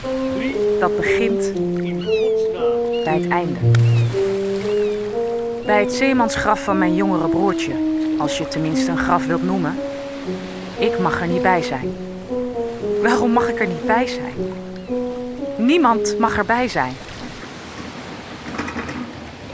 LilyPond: \new Staff \with { instrumentName = "tuba" } { \time 4/4 \tempo 4 = 117 c'4 gis4 g4 f4 | a4 ais4 f4 ais,4 | g4 gis4 ais4 b4 | cis'4 dis'4 e'4 dis'4 |
cis'4 c'2 cis'4 | fis4 ais4 b4 fis4 | b8 ais8 gis4 ais4 b4 | fis4 b4 cis'4 gis4 | }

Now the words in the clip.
3, dat begint in godsnaam. bij het einde. Bij het zeemansgraf van mijn jongere broertje, als je het tenminste een graf wilt noemen. Ik mag er niet bij zijn. Waarom mag ik er niet bij zijn? Niemand mag erbij zijn.